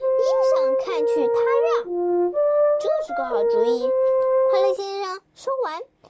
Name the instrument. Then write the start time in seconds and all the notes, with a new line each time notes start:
horn
0.00 C5
0.86 A#4
1.85 F4
2.33 D5
2.80 D#5
3.07 F5
3.30 A#4
3.80 C5